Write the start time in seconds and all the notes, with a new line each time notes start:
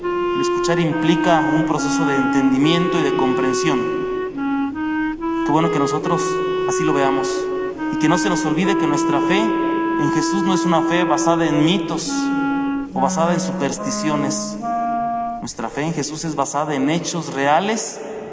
0.00 F4
0.87 D#4
1.73 C#4
2.59 F#4
4.32 C#4
4.71 D#4
5.18 E4
5.57 G#4
6.01 F#4
7.74 D#4
8.59 E4
12.02 C#4
12.89 F#3
13.73 G#3
14.58 A#3